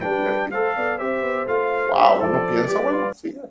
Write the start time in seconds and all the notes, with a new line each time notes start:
0.00 G3 D4 B4 G5
0.51 A3 A4 C5 F5
0.75 B3 D5
0.98 C4 G4 C5 E5
1.21 B3
1.47 A3 F4 F5
1.94 G3 G4 E5
2.19 F3 A4 D5
2.66 G3 G4 B4
2.91 F4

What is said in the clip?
en el río. Wow, uno piensa, bueno, sí,